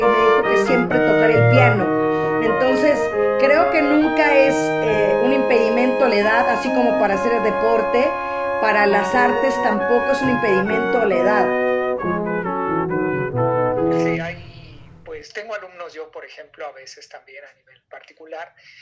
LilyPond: <<
  \new Staff \with { instrumentName = "trumpet" } { \time 4/4 \tempo 4 = 135 d''4 dis''8 f''8 fis''4 f''4 | dis''1 | f''4 g''2 gis''4~ | gis''1~ |
gis''1 | ais''2 gis''2 | fis''4 dis''2 cis''8 b'8 | a'4 b'4 a'4 gis'4 | }
  \new Staff \with { instrumentName = "horn" } { \time 4/4 ais'2 dis''4 d''4 | ais'2 gis'8 ais'8 c''4 | cis''8 c''8 ais'2 c''4~ | c''2 cis''4 dis''4 |
cis''1~ | cis''2.~ cis''8 b'8 | ais'4 fis'2 gis'4 | fis'2 e'8 dis'8 e'4 | }
  \new Staff \with { instrumentName = "trombone" } { \time 4/4 f'4 g'8 gis'8 ais'4. gis'8 | fis'4. f'8 dis'4 gis'4~ | gis'4 dis'2.~ | dis'2 f'4 dis'4 |
f'1 | fis'2. f'4 | cis'4 b2 gis4 | cis'4 fis4 b2 | }
  \new Staff \with { instrumentName = "tuba" } { \time 4/4 ais8 a8 g8 f8 dis4 ais,4 | dis4 dis'8 cis'8 c'8 ais8 gis4 | cis'4 dis'4 dis4 gis4~ | gis2 cis'4 c'4 |
cis'1 | fis8 gis8 ais8 b8 cis'4 cis4 | fis4 b2 f4 | fis8 e8 dis8 cis8 b,4 e4 | }
>>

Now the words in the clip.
Y me dijo que siempre tocar el piano. Entonces, creo que nunca es eh, un impedimento la edad, así como para hacer el deporte. Para las artes tampoco es un impedimento la edad. Sí, hay, pues tengo alumnos yo, por ejemplo, a veces también a nivel particular,